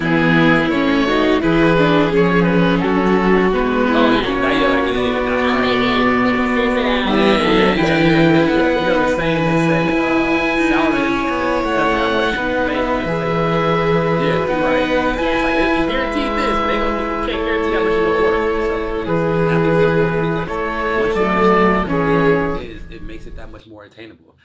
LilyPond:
<<
  \new Staff \with { instrumentName = "oboe" } { \time 4/4 \tempo 4 = 85 gis'4 cis''4 b'4 cis''8 b'8 | a'4 b'4 cis''4 d''4~ | d''2 e''4 g''4 | fis''4 gis''2.~ |
gis''8 fis''4. e''2~ | e''8 fis''4 gis''4 e''4.~ | e''8 cis''2~ cis''8 b'4~ | b'4 cis''4 d''4 cis''4 | }
  \new Staff \with { instrumentName = "violin" } { \time 4/4 e'4. fis'8 gis'2 | fis'4. e'8 fis'2~ | fis'2 g'8 a'8 b'4~ | b'2.~ b'8 cis''8~ |
cis''4. b'2~ b'8~ | b'1~ | b'8 a'2~ a'8 gis'4~ | gis'4 a'2 gis'4 | }
  \new Staff \with { instrumentName = "viola" } { \time 4/4 b4 cis'8 dis'8 e'8 d'8 cis'4~ | cis'4 b4 cis'4 b4~ | b2. e'4~ | e'8 dis'8 e'2.~ |
e'4. dis'4 gis'4.~ | gis'8 dis'4 e'2~ e'8~ | e'1~ | e'2 a4 cis'4 | }
  \new Staff \with { instrumentName = "cello" } { \time 4/4 e4 a4 e4 f4 | fis4 gis4 ais4 b4 | b,4 b4 g8 fis8 e4 | b4 e4 e'4 dis'8 cis'8 |
b8 a4 b4 e4.~ | e8 b4 e'4 gis4.~ | gis8 a2~ a8 e4~ | e4 a4 fis4 e4 | }
>>